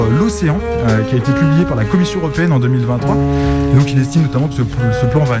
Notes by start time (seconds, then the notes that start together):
0.00 G#3
0.58 A#3
0.90 C4
1.22 C#4
1.79 G#3
2.99 C#3
4.77 B3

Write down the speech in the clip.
euh, l'océan, euh, qui a été publié par la Commission européenne en 2023. Et donc il estime notamment que ce, ce plan va